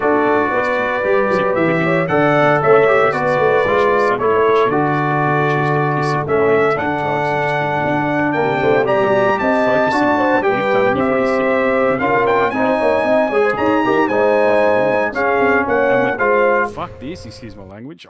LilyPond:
<<
  \new Staff \with { instrumentName = "trumpet" } { \time 4/4 \tempo 4 = 115 d''2. e''4 | fis''4 e''4 d''2 | cis''4 d''2. | e''4 fis''2. |
g''4 ais''4 a''2 | g''4 e''2 f''8 g''8 | gis''2 ais''4 gis''4~ | gis''4 f''4 fis''4 f''4 | }
  \new Staff \with { instrumentName = "horn" } { \time 4/4 a'4 b'2~ b'8 cis''8 | d''4 cis''4 b'2 | a'1~ | a'1 |
ais'8 c''8 d''4 dis''4 d''8 c''8 | b'4 c''2 ais'4 | c''8 cis''8 dis''8 cis''16 c''16 cis''8 ais'8 c''4~ | c''4 gis'4 cis''4 c''4 | }
  \new Staff \with { instrumentName = "trombone" } { \time 4/4 fis'2 g'2 | a'4. g'8 fis'4 f'4 | e'4 fis'2. | cis'4 d'2.~ |
d'4 g'2 fis'4 | g'2. f'4 | dis'4. gis'4 g'8 dis'4~ | dis'4 cis'2 f'4 | }
  \new Staff \with { instrumentName = "tuba" } { \time 4/4 d'4 b4 g8 fis8 e4 | d4 a4 b8 a8 gis4 | a4 d2. | a4 d2 d'4 |
ais8 a8 g4 c'4 d'4 | g4 c'2 cis'4 | c'8 ais8 c'8 gis8 dis'4 gis4~ | gis4 cis'8 c'8 ais4 gis4 | }
>>